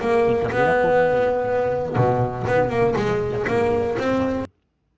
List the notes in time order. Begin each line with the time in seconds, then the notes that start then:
0.00 A#3
0.50 B3
1.96 B2
2.47 B3
2.69 A#3
2.95 G#3
3.47 A#3
3.98 C4